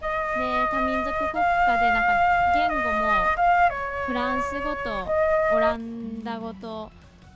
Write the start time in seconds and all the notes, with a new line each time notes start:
0.01 D#5
1.34 F5
2.68 D#5
3.36 F5
3.69 C#5
5.05 D#5